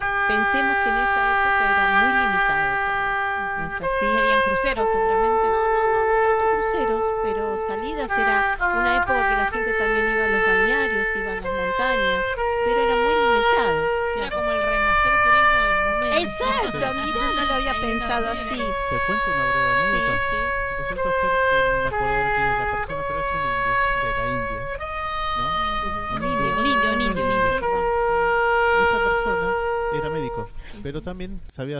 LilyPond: \new Staff \with { instrumentName = "oboe" } { \time 4/4 \tempo 4 = 63 g'1 | c''4 a'2.~ | a'8 g'8 f'8 g'8 a'2 | c''4 ais'2 d''4~ |
d''4 dis''2~ dis''8 cis''8~ | cis''2 c''4 gis'4 | cis''2 dis''4. cis''8~ | cis''8 c''8 ais'2. | }